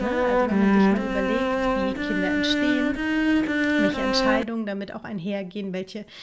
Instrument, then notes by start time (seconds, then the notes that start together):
cello
0.00 B3
0.49 G3
0.96 C4
1.96 D4
2.95 D#4
3.46 D4
3.93 C4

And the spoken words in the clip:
Ne? Also wenn man sich mal überlegt, wie Kinder entstehen, welche Entscheidungen damit auch einhergehen, welche